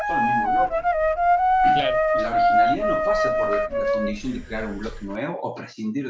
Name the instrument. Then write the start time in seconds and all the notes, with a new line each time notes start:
flute
0.00 G#5
0.44 F#5
0.69 E5
0.82 F5
0.92 D#5
1.15 F5
1.36 F#5
1.82 D#5
2.30 F5
2.78 D#5
3.69 C#5